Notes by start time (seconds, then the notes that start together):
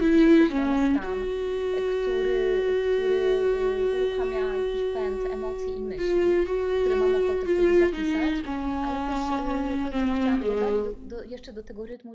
0.00 E4
0.50 C#4
1.03 F#4
5.98 F4
6.46 F#4
7.45 F4
7.92 D#4
8.45 C#4
9.91 C4
10.41 G#3